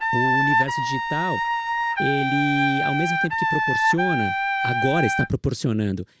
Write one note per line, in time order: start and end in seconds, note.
0.00 0.66 A5
0.67 1.96 A#5
1.96 3.28 G5
3.29 3.95 A5
3.97 5.29 G5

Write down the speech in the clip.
o universo digital, ele, ao mesmo tempo que proporciona, agora está proporcionando